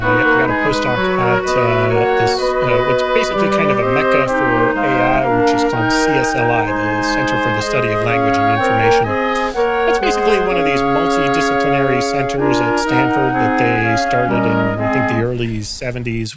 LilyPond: <<
  \new Staff \with { instrumentName = "flute" } { \time 4/4 \tempo 4 = 126 b'2 cis''4 dis''8 e''8 | fis''4 dis''2 d''4 | dis''4 c''4 f''2 | g''2 gis''2 |
dis''4 f''4 g''4 gis''4 | fis''2 f''2~ | f''2 gis''4 fis''4~ | fis''4 f''4 dis''2 | }
  \new Staff \with { instrumentName = "oboe" } { \time 4/4 fis'4 gis'8 b'4 ais'8 b'4 | cis''4 b'2. | c''4 g'4 c''4 ais'4~ | ais'2 c''2~ |
c''4 cis''2 dis''4 | cis''4 c''4 cis''2~ | cis''2 ais'2 | gis'2 ais'4 gis'4 | }
  \new Staff \with { instrumentName = "clarinet" } { \time 4/4 dis'2 fis'2~ | fis'2. g'4~ | g'4 dis'2 d'4 | dis'1 |
gis'2 ais'4 gis'4 | ais'4 gis'2.~ | gis'2 f'4 dis'4~ | dis'4 cis'2 c'4 | }
  \new Staff \with { instrumentName = "bassoon" } { \time 4/4 b8 ais8 gis4 fis4 b4 | ais4 b2 g4 | c'4. ais8 gis4 ais4 | dis2 gis2~ |
gis4 cis'4 c'8 ais8 c'4 | ais4 gis4 cis'2~ | cis'2 d'4 dis'4 | c'4 cis'4 g4 gis4 | }
>>